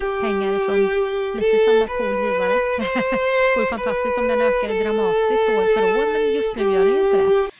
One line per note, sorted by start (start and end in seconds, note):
0.00 1.39 G4
1.39 1.86 A4
1.87 2.80 B4
2.80 3.73 C5
3.77 4.67 B4
4.67 6.55 A4
6.58 7.50 G4